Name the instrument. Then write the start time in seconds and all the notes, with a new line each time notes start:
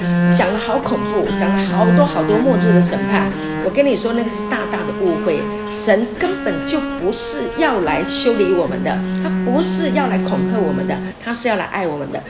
cello
0.00 F3
0.42 A#3
0.84 G#3
1.28 G3
1.67 F3
2.06 D#3
2.45 F3
2.90 G3
3.33 D#3
3.68 G#3
6.19 C#4
7.02 A#3
7.81 C#4
8.66 F#3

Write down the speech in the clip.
讲的好恐怖，讲了好多好多末日的审判。我跟你说，那个是大大的误会。神根本就不是要来修理我们的，他不是要来恐吓我们的，他是要来爱我们的。